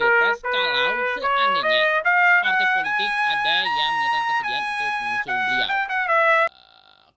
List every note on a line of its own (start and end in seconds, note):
0.00 0.39 A#4
0.43 1.21 B4
1.21 1.62 C#5
1.62 2.03 D#5
2.04 2.43 F5
2.43 2.84 F#5
2.84 3.64 G#5
3.64 4.43 A#5
4.43 5.24 G#5
5.27 5.67 F#5
5.68 5.88 G5
5.89 6.08 F#5
6.08 6.48 E5